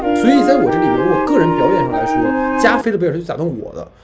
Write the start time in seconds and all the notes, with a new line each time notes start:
0.00 D4 F4 A#4 F5
0.32 G#4
0.64 D#4 G4 A#4 G5
0.96 C5 G#5
1.26 D4 F4 A#4 A#5
1.89 D#4 G5
2.21 C4 C5 G#5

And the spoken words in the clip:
所以在我这里面，如果个人表演上来说，加菲的表演是最打动我的，